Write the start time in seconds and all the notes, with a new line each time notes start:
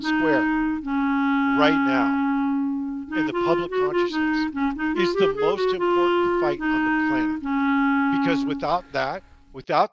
0.00 D#4
0.82 C#4
3.08 D#4
3.31 F4
3.68 F#4
3.90 F4
4.09 D#4
4.52 C#4
4.75 D#4
4.94 F4
5.14 G4
5.34 G#4
5.54 F#4
5.77 F4
6.56 D#4
7.41 C#4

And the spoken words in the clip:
square right now in the public consciousness is the most important fight on the planet. Because without that, without